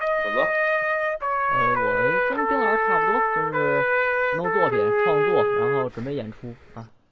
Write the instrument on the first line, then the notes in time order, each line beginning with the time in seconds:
trumpet
0.00 D#5
1.21 C#5
1.75 B4
2.36 A4
3.52 B4
4.44 A4
4.71 G#4